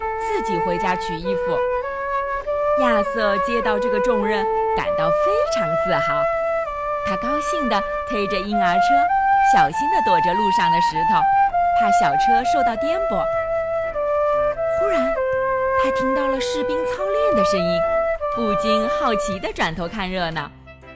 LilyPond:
\new Staff \with { instrumentName = "flute" } { \time 4/4 \tempo 4 = 99 a'2 b'4 cis''4 | d''4 cis''4 b'4 a'4 | d''4 e''2 d''4~ | d''2 f''4 g''4 |
a''4 ais''4 a''8 g''8 f''4 | g''8 f''8 e''2 d''4 | e''4 c''2 b'4 | d''4 e''4 d''2 | }